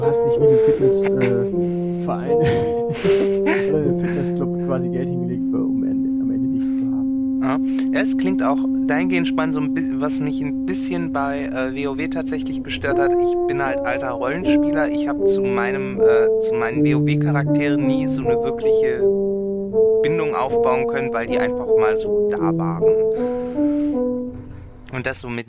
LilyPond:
\new Staff \with { instrumentName = "tuba" } { \time 4/4 \tempo 4 = 79 ais8 a8 g4 f4 ais4 | g4 f2 c'4~ | c'1~ | c'1~ |
c'4 f'4 cis'4 d'4 | g4 a4 d4 d'8 c'8 | ais8 a8 g4 a4 ais4 | b8 a8 gis8 e8 a8 b8 d'8 b8 | }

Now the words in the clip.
du hast nicht wie einem Fitnessverein äh, oder einem Fitnessclub quasi Geld hingelegt, um Ende, am Ende nichts zu haben. Ja, es klingt auch dahingehend spannend, so ein bisschen, was mich ein bisschen bei äh, WoW tatsächlich gestört hat. Ich bin halt alter Rollenspieler. Ich habe zu meinem, äh, zu meinen WoW-Charakteren nie so eine wirkliche Bindung aufbauen können, weil die einfach mal so da waren. Und das so mit